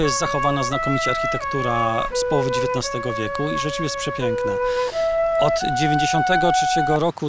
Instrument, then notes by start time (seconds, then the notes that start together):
flute
0.02 C#5
0.70 E5
1.40 C#5
2.10 B4
2.82 C#5
4.20 B4
4.92 E5
5.58 F#5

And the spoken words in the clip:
jest zachowana znakomicie architektura z połowy XIX wieku i rzeczywiście jest przepiękne. Od 1993 roku